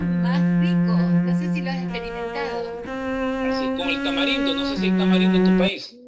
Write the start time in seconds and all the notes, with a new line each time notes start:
0.00 F3
1.89 A#3
2.86 C4
3.81 C#4
4.76 F#3